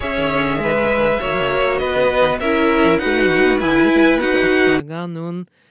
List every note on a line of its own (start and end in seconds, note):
0.00 0.58 C#4
0.00 1.19 G#4
0.00 0.59 C#5
0.00 1.77 E5
0.58 1.18 G#3
0.58 1.20 B4
1.19 1.81 A#3
1.19 2.39 F#4
1.19 1.79 C#5
1.77 2.40 B3
1.77 2.39 B4
1.77 2.37 D#5
2.40 2.98 C#4
2.40 3.01 E4
2.40 2.99 A#4
2.40 2.98 E5
2.98 3.58 D#4
2.98 3.61 F#4
2.98 4.79 B4
2.98 3.58 F#5
3.59 4.19 E4
3.59 4.20 E4
3.59 4.19 G#5
4.19 4.80 D#4
4.19 4.80 F#4
4.19 4.79 F#5